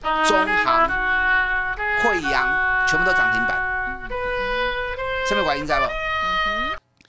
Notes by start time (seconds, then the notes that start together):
0.03 D#4
0.45 G#4
0.65 E4
0.88 F#4
1.77 G#4
2.22 F#4
4.09 B4
4.97 C5
5.69 D5
5.87 D#5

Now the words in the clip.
中航、惠阳全部都涨停板。嗯嗯嗯，上面管音在不？嗯哼。